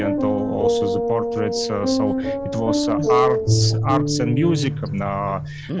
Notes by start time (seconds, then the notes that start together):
0.00 D4
0.17 C4
0.59 A#3
1.82 C4
2.23 C#4
2.65 D4
3.04 A3
3.46 A2
3.86 D3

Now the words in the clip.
and also the portraits. so it was mm-hmm. arts, arts and music, mm-hmm.